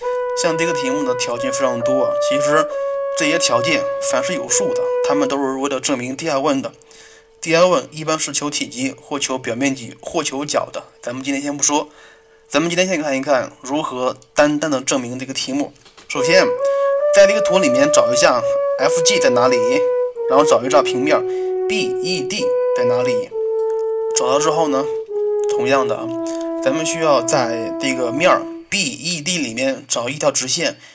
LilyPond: \new Staff \with { instrumentName = "horn" } { \time 4/4 \tempo 4 = 67 b'4. cis''8 d''4 cis''4~ | cis''4 b'4 a'2~ | a'1~ | a'1~ |
a'2 b'8 cis''8 d''4~ | d''8 cis''8 b'4. ais'8 fis'4~ | fis'4 b'4 a'2 | gis'4 e'2. | }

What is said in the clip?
像这个题目的条件非常多，其实。这些条件凡是有数的，它们都是为了证明第二问的。第二问一般是求体积或求表面积或求角的，咱们今天先不说。咱们今天先看一看如何单单的证明这个题目。首先，在这个图里面找一下 FG 在哪里，然后找一找平面 BED 在哪里。找到之后呢，同样的，咱们需要在这个面 BED 里面找一条直线